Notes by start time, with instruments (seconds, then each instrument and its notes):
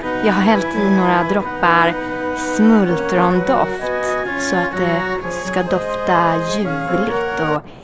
0.00 bassoon B2, cello D#4, flute B4, clarinet F#5
0.44 bassoon E3, cello E4, clarinet G#5
0.74 bassoon F#3
0.93 bassoon G#3
1.19 bassoon E3
1.40 bassoon B3, cello D#4, clarinet F#5
2.84 bassoon A#3, cello C#4, flute C#5
3.30 bassoon F#3, cello F#4, flute B4
3.53 flute A#4
3.79 bassoon B3, flute D#5, clarinet G#5
4.24 bassoon C#4, cello F4, flute C#5
4.72 bassoon F#3, cello F#4, clarinet A#5
5.20 bassoon F3, cello G#4, clarinet G#5
5.44 bassoon F#3
5.65 bassoon G#3, flute C5, clarinet D#5
6.61 bassoon C#4, flute C#5, clarinet F5
6.86 bassoon C4
7.08 bassoon A#3, cello A#4, clarinet F#5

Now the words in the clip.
Jag har hällt i några droppar smultrondoft så att det ska dofta ljuvligt och